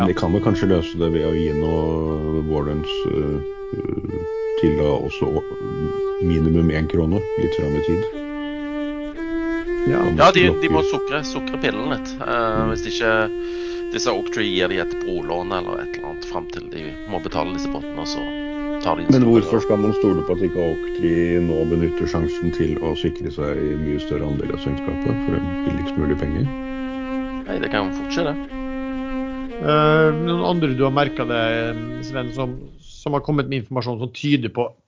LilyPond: \new Staff \with { instrumentName = "viola" } { \time 4/4 \tempo 4 = 59 e'4 a'4 g'2 | a'4 g'2 a'4 | d'4 e'8 f'8 g'4 c'4 | f'1~ |
f'8 dis'8 cis'8 d'4. g'4 | f'2. dis'4 | cis'2 c'4 cis'4 | c'4 ais4 dis'2 | }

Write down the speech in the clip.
Men de kan vel kanskje løse det ved å gi noe warrants uh, til da også minimum én krone litt fram i tid. Ja, ja de, de, må sukre, sukre pillen litt. Uh, mm. Hvis ikke disse Oaktree gir de et brolån eller et eller annet fram til de må betale disse båtene. så tar de Men hvorfor skal man stole på at ikke Oaktree nå benytter sjansen til å sikre seg i mye større andel av selskapet for billigst mulig penger? Nei, det kan fort skje, det. Uh, noen andre du har merka det, Sven, som, som, har kommet med informasjon som tyder på,